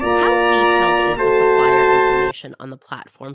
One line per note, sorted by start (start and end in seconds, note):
0.00 1.17 A#3
0.00 1.17 F4
0.00 1.15 D5
0.00 1.17 A#5
1.17 2.31 A3
1.17 2.31 F#4
1.17 2.31 C5
1.17 2.31 A5